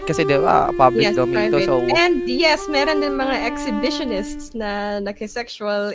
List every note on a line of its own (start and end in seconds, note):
0.00 0.64 G4
0.64 2.55 F4
2.56 3.19 G4
3.19 4.47 D4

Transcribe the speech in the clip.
Kasi di ba, public yes, domain to. private. So, And yes, meron din mga exhibitionists na nakisexual